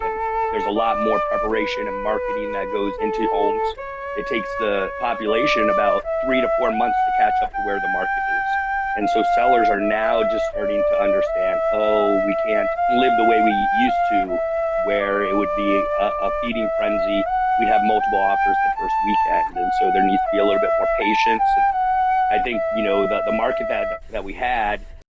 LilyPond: \new Staff \with { instrumentName = "flute" } { \time 4/4 \tempo 4 = 80 a'4 d''4 b'2 | a'4 cis''2 d''4 | e''4 fis''4 g''2 | f''4 e''4 d''4 e''4~ |
e''4 f''4 g''8 f''8 e''4 | d''2 e''4 fis''4 | g''4 a''4 fis''4 e''4 | a''8 g''8 fis''4 e''2 | }